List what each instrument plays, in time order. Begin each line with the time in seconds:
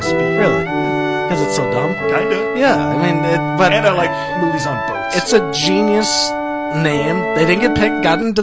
0.00 tuba E3, trombone B3, horn G4, trumpet E5
0.34 trombone C#4
0.65 tuba D3, trombone D4, horn F#4, trumpet F#5
1.30 tuba G3, horn B4, trumpet E5
1.99 tuba A3, trombone C#4, horn A4
2.63 tuba D3, trombone D4, trumpet F#5
3.95 tuba C#4, trombone E4, trumpet A5
4.30 trombone D4
4.64 trombone E4
4.93 trumpet G5
5.26 tuba A3, trombone C#4, trumpet F#5
5.60 trombone D4, tuba D4
6.89 trombone A3, trumpet E5
6.95 tuba C#4
7.57 tuba D4, trumpet F#5